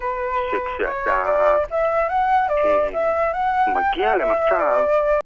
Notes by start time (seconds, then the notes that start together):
0.00 B4
0.84 C#5
1.24 D5
1.70 E5
2.08 F#5
2.48 D5
2.93 E5
3.33 F#5
3.74 G5
3.97 F#5
4.18 E5
4.59 D5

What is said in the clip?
שכשאתה אה, מגיע למצב